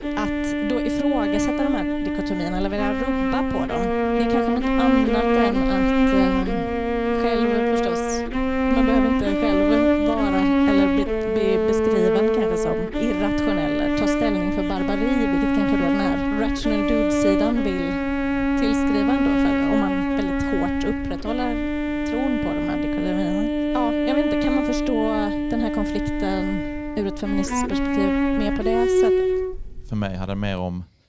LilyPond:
\new Staff \with { instrumentName = "viola" } { \time 4/4 \tempo 4 = 65 d'2. c'4 | ais4 c'8 ais8 c'4 ais4~ | ais4 c'4 d'4 cis'4 | a2 d'2 |
cis'2 d'4 cis'4~ | cis'2. d'4~ | d'1~ | d'4. cis'16 b16 cis'4 fis'4 | }